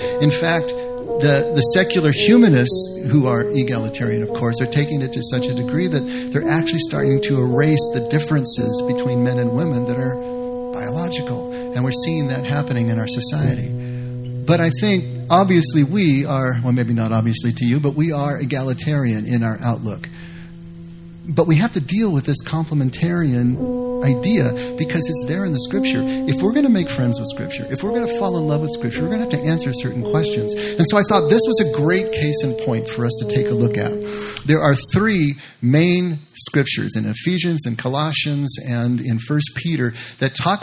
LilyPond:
\new Staff \with { instrumentName = "tuba" } { \time 4/4 \tempo 4 = 56 b4 ais4 gis8 fis8 gis8 cis'16 gis16 | ais4 b4 e'8 gis8 ais4 | b1~ | b8 b,2~ b,8 e4~ |
e1~ | e2 b2 | c'4 cis'4 ais4 b4 | gis4 a2 gis4 | }